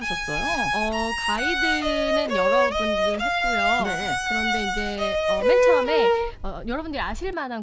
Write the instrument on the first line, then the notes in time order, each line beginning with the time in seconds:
violin
0.00 G#5
0.92 A#5
1.37 F#5
1.81 D#5
2.29 C#5
2.71 D#5
3.19 F5
3.84 F#5
4.97 D#5
5.41 B4
5.85 A#4